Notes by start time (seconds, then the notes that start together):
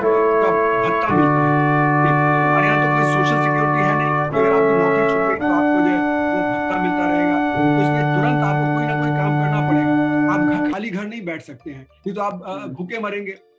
0.00 A3 E4 A4 C#5
1.08 D3 F#4 D5
4.31 A3 C#4 E5
5.38 D4 F#5
7.56 D3
9.67 D4